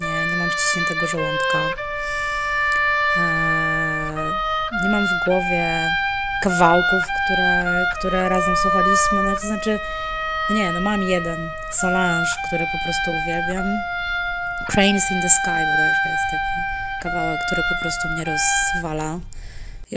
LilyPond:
\new Staff \with { instrumentName = "oboe" } { \time 4/4 \tempo 4 = 102 d''2 c''4 d''4~ | d''2. dis''4 | f''4 g''2 f''4 | g''4 f''8 dis''8 d''2 |
dis''1 | f''4 g''2 f''4~ | f''4 g''2.~ | g''4 f''2 g''4 | }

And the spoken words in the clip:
nie, nie mam ściśniętego żołądka. Yy, nie mam w głowie kawałków, które, które razem słuchaliśmy. No, to znaczy, no nie, no mam jeden, Solange, który po prostu uwielbiam. Cranes in the Sky bodajże jest taki kawałek, który po prostu mnie rozwala. I